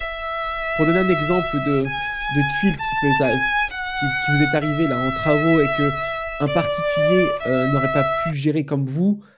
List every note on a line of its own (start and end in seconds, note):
0.00 1.83 E5
1.84 2.77 G#5
2.78 3.23 A5
3.23 3.70 G#5
3.70 4.61 F#5
4.61 6.45 E5
6.46 7.38 D5
7.40 8.32 E5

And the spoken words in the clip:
Pour donner un exemple de, de tuile qui, peut qui, vous est arrivé là en travaux et que un particulier euh, n'aurait pas pu gérer comme vous,